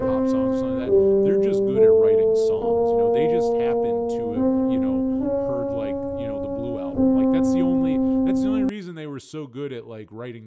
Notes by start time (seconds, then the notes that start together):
0.00 C4
0.87 G3
1.74 A3
2.61 A#3
4.35 C4
5.20 C#4
6.96 C4